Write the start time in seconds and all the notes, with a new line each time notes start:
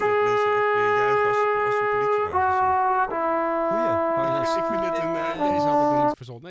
0.00 G#4
2.32 F#4
3.10 E4
5.37 D4